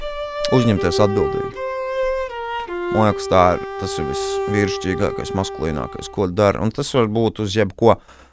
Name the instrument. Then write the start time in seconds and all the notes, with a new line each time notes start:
violin
0.00 D5
0.75 G4
1.55 C5
2.29 A#4
2.67 F4
3.08 G4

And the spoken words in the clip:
Uzņemties atbildību. Man liekas, tā ir, tas ir visvīrišķīgākais, maskulīnākais, ko dara. Un tas var būt uz jebko,